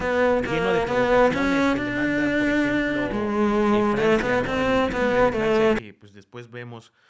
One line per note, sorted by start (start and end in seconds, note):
0.00 0.43 B3
0.45 0.87 A#3
0.87 1.32 B3
1.33 1.76 C#4
1.76 3.10 D4
3.11 3.97 G#3
3.97 4.19 A3
4.21 4.43 B3
4.46 4.91 C4
4.92 5.32 B3
5.32 5.77 A3